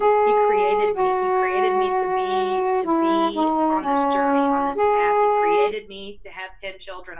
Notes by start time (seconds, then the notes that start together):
0.00 G#4
0.93 F#4
2.83 E4
3.33 D#4
3.81 C#4
4.74 G#4